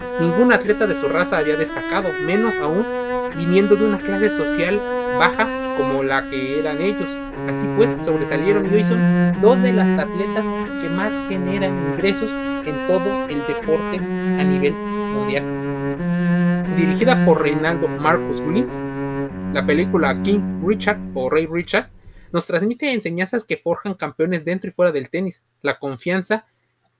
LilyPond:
\new Staff \with { instrumentName = "cello" } { \time 4/4 \tempo 4 = 90 b4 cis'4 d'8 e'8 fis'4 | b4 cis'4 d'4 b4 | c'4 cis'2 cis4 | dis4 f4 fis4 gis4 |
cis'4 cis4 cis'4 c'4 | ais8 gis8 fis4 gis4 cis4 | f4 fis8 f8 dis8 cis8 b,4 | cis4 fis,2. | }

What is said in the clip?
Ningún atleta de su raza había destacado, menos aún viniendo de una clase social baja como la que eran ellos. Así pues, sobresalieron y hoy son dos de las atletas que más generan ingresos en todo el deporte a nivel mundial. Dirigida por Reinaldo Marcus Green, la película King Richard o Rey Richard nos transmite enseñanzas que forjan campeones dentro y fuera del tenis, la confianza